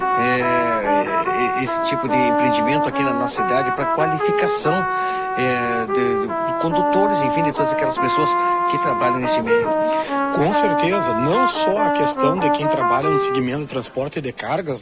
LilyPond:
\new Staff \with { instrumentName = "trombone" } { \time 4/4 \tempo 4 = 143 fis'4 e'4 d'8 e'8 fis'4 | e'4 d'2 cis'4 | fis'4 e'8 fis'8 gis'4 fis'4~ | fis'2 g'4 e'4 |
d'2 dis'4 f'4~ | f'2 dis'8 ais'8 dis'4 | cis'4 d'4 e'4 f'8 dis'8 | d'4 c'8 d'8 dis'8 f'8 g'4 | }